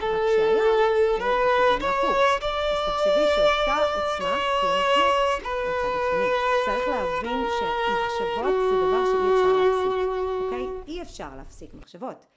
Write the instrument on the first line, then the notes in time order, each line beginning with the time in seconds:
violin
0.00 A4
1.19 B4
1.80 C#5
2.41 D5
4.20 C#5
5.43 B4
7.24 A#4
8.42 F#4